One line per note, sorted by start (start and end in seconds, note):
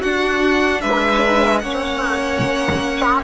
0.00 0.83 D4
0.00 1.63 D4
0.00 0.80 F#4
0.00 0.81 F#5
0.81 1.62 G#3
0.81 1.61 B4
0.81 1.59 E5
1.59 3.22 A#3
1.59 3.23 C#4
1.59 3.23 C#5
1.59 3.19 F#5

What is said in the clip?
我今年就是家，